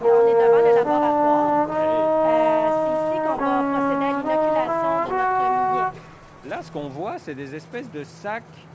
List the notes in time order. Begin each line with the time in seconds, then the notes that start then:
0.00 A#3
0.84 D4
1.68 D#4
3.39 C#4
4.24 D#4
4.66 E4
5.09 F#4